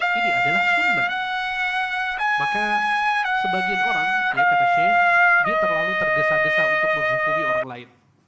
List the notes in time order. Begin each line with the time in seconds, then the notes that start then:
0.00 F5
1.09 F#5
2.18 G#5
3.24 F#5
4.36 F5
5.44 D#5